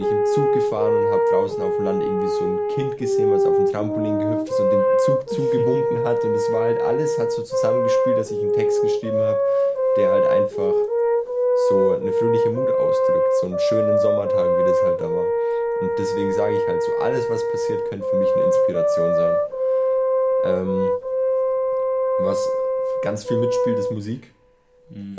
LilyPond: \new Staff \with { instrumentName = "horn" } { \time 4/4 \tempo 4 = 80 gis'4 ais'4 gis'2 | g'4 dis'4 c''4 ais'4~ | ais'2 c''4 gis'4 | cis''4 c''4 gis'8 ais'8 b'4 |
ais'8. c''4~ c''16 d''4 c''4 | ais'1 | c''4 d''4 c''4. b'8 | c''2. b'4 | }